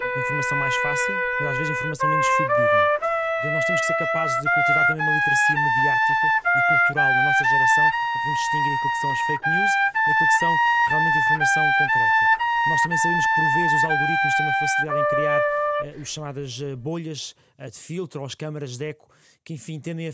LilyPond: \new Staff \with { instrumentName = "trumpet" } { \time 4/4 \tempo 4 = 121 b'1 | c''4 d''4 e''2~ | e''4 f''4 gis''4~ gis''16 a''8.~ | a''4 f''4 g''4 a''4 |
ais''2. g''4 | a''4 ais''4 a''4 g''4 | a''4 ais''4 a''2 | g''2 d''2 | }